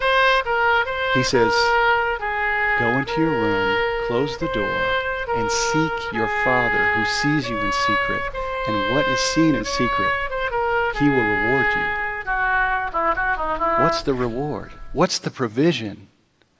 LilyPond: \new Staff \with { instrumentName = "oboe" } { \time 4/4 \tempo 4 = 137 c''4 ais'4 c''4 ais'4~ | ais'4 gis'2 ais'4~ | ais'2 c''2 | ais'2 gis'2~ |
gis'4 cis''2 c''4~ | c''2 cis''4. c''8 | ais'4 gis'2. | fis'4. e'8 fis'8 dis'8 e'4 | }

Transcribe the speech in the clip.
He says, Go into your room, close the door, and seek your Father who sees you in secret. And what is seen in secret, he will reward you. What's the reward? What's the provision?